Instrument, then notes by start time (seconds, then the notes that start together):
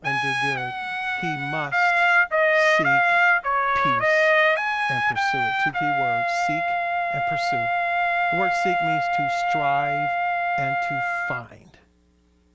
trumpet
0.03 G#5
0.56 F#5
1.71 F5
2.30 D#5
2.84 F5
3.43 C#5
3.99 D#5
4.56 G#5
5.15 G5
5.73 F5